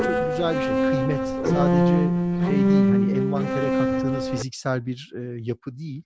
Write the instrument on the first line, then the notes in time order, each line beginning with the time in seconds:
double bass
0.00 B3
0.46 C4
1.47 F3
2.45 G3
3.42 C4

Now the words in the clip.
çok güzel bir şey. Kıymet sadece şey değil hani envantere kattığınız fiziksel bir e, yapı değil.